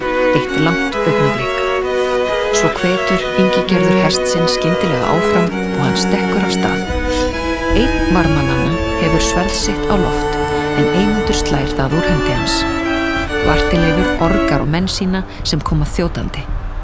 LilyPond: <<
  \new Staff \with { instrumentName = "violin" } { \time 4/4 \tempo 4 = 131 b'4 fis''4 e''2 | dis''4. e''8 fis''8 e''8 dis''4 | cis''4 dis''2 e''4 | fis''1 |
gis''2. a''4~ | a''4 fis''2.~ | fis''2 a''2 | g''4 fis''4 g''8 fis''8 e''4 | }
  \new Staff \with { instrumentName = "violin" } { \time 4/4 fis'2 b'4 cis''4 | b'2 cis''4 b'4 | ais'4 b'2. | ais'2. b'4~ |
b'2 cis''2~ | cis''4 a'2.~ | a'2 d''4 e''4~ | e''4 d''2 cis''4 | }
  \new Staff \with { instrumentName = "viola" } { \time 4/4 dis'4 cis'4 gis'4 fis'4~ | fis'4 gis'4 fis'2~ | fis'2. gis'4 | cis'2. dis'4 |
e'1~ | e'4 d'2.~ | d'2 fis'4 e'4~ | e'4 a'4 d'4 e'4 | }
  \new Staff \with { instrumentName = "cello" } { \time 4/4 b4 ais4 gis4 ais4 | b4 ais8 gis8 ais4 b4 | fis4 b4 ais4 gis4 | fis2. b4 |
e'4 dis'4 cis'8 b8 a4~ | a4 d2.~ | d2 d'4 cis'4~ | cis'4 d'4 b4 cis'4 | }
>>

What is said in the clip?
eitt langt augnablík. Svo hvetur yngi gerður hest sinn skindilega áfram og hann stekkur af stað. Einn varðmannanna hefur sverð sitt á loft en eimundur slær það úr hendi hans. Vartileifur orgar og menn sína sem koma þjótandi.